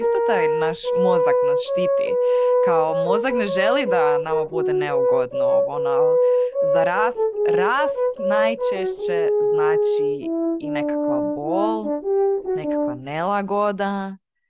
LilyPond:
\new Staff \with { instrumentName = "horn" } { \time 4/4 \tempo 4 = 147 ais'2 b'2 | cis''4 b'2 cis''8 ais'8 | b'8 cis''4 b'4 ais'8 fis'4 | b'4 cis''4 b'2 |
cis''4 b'8 a'8 gis'4 cis''8 b'8 | cis''4 b'8 fis'8 gis'2~ | gis'4 e'4 d'2 | e'4 d'8 g'4 fis'8 d'4 | }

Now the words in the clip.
Isto taj naš mozak nas štiti. Kao mozak ne želi da nama bude neugodno ovo ono, za rast, rast najčešće znači i nekakva bol, nekakva nelagoda,